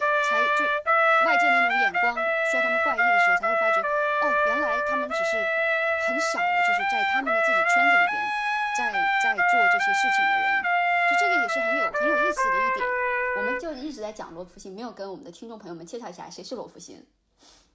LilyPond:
\new Staff \with { instrumentName = "trumpet" } { \time 4/4 \tempo 4 = 141 d''2 e''4 f''4 | g''8 f''8 e''2 f''4 | e''4 d''2. | e''2. f''4 |
g''4 e''4 f''4 gis''4~ | gis''4 g''4 f''4 g''4~ | g''4 f''2 e''4 | d''4 c''4 b'2 | }